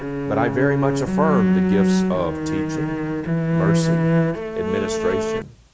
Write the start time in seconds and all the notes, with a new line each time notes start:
0.00 C#3
1.06 F#3
2.14 D#3
3.26 E3
4.34 A3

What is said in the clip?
but I very much affirm the gifts of teaching, mercy, administration,